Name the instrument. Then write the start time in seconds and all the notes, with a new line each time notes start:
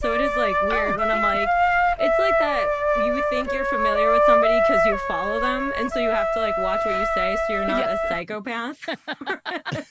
flute
0.01 D5
0.97 E5
1.46 F5
1.98 E5
2.45 D5
3.46 C#5
3.95 D5
4.42 E5
4.91 C#5
5.90 E5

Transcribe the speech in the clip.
So it is like weird oh, when I'm like, you. it's like that you think you're familiar with somebody because you follow them and so you have to like watch what you say so you're not yes. a psychopath